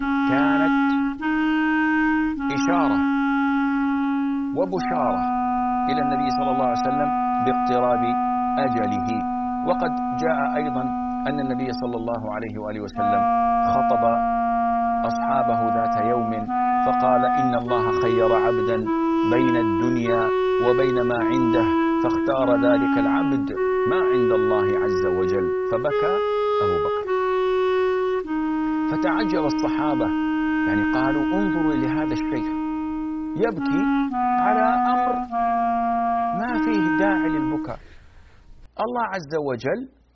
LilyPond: \new Staff \with { instrumentName = "clarinet" } { \time 4/4 \tempo 4 = 51 cis'4 dis'4 cis'2 | b1~ | b2. ais4~ | ais2 b4 fis'4 |
e'4 fis'4 e'4 cis'4 | fis'2 gis'4 fis'4 | dis'1~ | dis'8 cis'8 b4 ais4 dis'4 | }